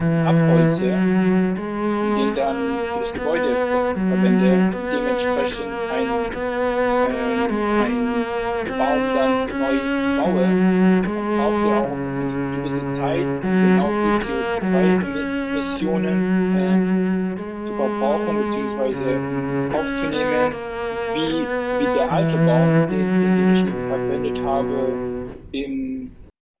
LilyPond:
\new Staff \with { instrumentName = "cello" } { \time 4/4 \tempo 4 = 76 e4 fis4 gis4 ais4 | b4 fis4 b4 ais4 | b4 ais8 gis8 ais4 c'4 | cis'4 fis4 gis4 cis4~ |
cis4 fis8 gis8 ais8 fis8 cis'4 | fis2 gis2 | cis4 cis'8 b8 ais4 b4 | e4 fis4 b,2 | }